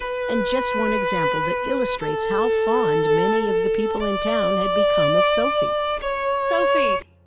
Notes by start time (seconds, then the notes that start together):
0.00 B4
2.00 A4
4.00 D5
6.01 C#5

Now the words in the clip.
and just one example that illustrates how fond many of the people in town had become of Sophie. Sophie,